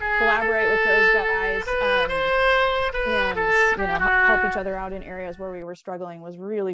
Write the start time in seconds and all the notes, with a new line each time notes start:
0.00 G#4
0.39 A4
1.66 B4
2.08 C5
2.93 B4
3.35 A4
3.77 G4
3.98 F#4